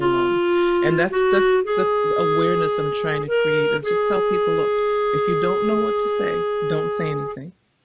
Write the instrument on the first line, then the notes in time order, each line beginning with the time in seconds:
clarinet
0.00 F4
1.10 F#4
1.63 G#4
3.27 A#4
3.82 G#4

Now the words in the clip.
alone. And that's that's the awareness I'm trying to create. Is just tell people, look, if you don't know what to say, don't say anything,